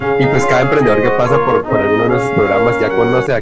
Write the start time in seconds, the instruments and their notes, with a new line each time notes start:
0.00 tuba C#3, trombone C#4, horn G#4, trumpet F5
0.22 trombone D#4
0.40 tuba C#4, trombone F4
0.61 trombone G#4, horn C#5
0.81 tuba G#3, horn C5, trumpet D#5
1.02 trombone F#4
1.22 tuba A#3, trombone F4, horn A#4, trumpet C#5
1.63 tuba C4, trombone D#4, horn G#4, trumpet D#5
2.07 tuba C#4, trombone C#4, trumpet F5
2.49 tuba A#3, horn A#4
2.89 tuba F#3, trumpet F#5